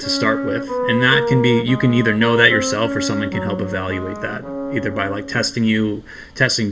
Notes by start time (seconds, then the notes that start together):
0.00 C#4
0.66 B3
1.09 A#3
1.66 G#3
2.19 A#3
2.49 C4
2.77 C#4
3.31 F#3
3.87 G#3
4.40 C#3